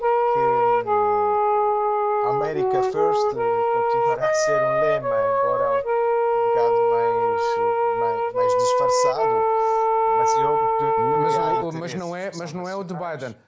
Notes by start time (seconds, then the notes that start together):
0.00 A#4
0.83 G#4
2.50 F#4
2.92 G#4
3.34 A#4
4.19 D#5
5.00 C#5
5.83 A#4
8.32 B4
9.14 A4